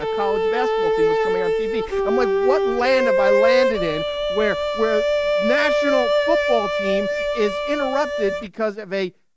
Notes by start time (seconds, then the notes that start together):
0.00 A4
1.90 G4
2.83 C5
3.74 D5